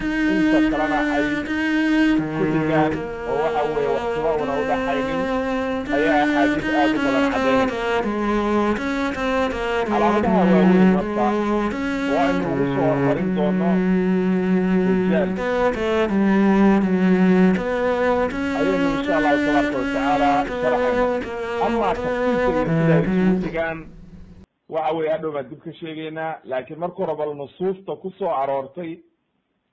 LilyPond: \new Staff \with { instrumentName = "cello" } { \time 4/4 \tempo 4 = 82 dis'4 d'4 dis'4 dis4 | ais2 c'2 | d'4 dis'8 cis'8 c'8 ais8 gis4 | cis'8 c'8 ais8 gis8 fis4 gis4 |
cis'4 cis4 fis2~ | fis4 b8 a8 g4 fis4 | b4 cis'4 d'4 cis'4 | b4 ais4 b4 e8 fis8 | }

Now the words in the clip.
inta kalena ay ku xigaan oo waxa weye waktiba una udhaxaynin ayaa axaadiis aada u badan caddaynaysa. Calaamadaha waaweyn marka oo aynu ugu soo horumarin doono dajaal ayaynu insha allahu tabaaraka watacaala sharaxayna ama tartiibka iyo sida ay isugu xigaan waxa weye hadhow baan dib ka sheegeynaa laakiin marka hore bal nusuusta ku soo aroortay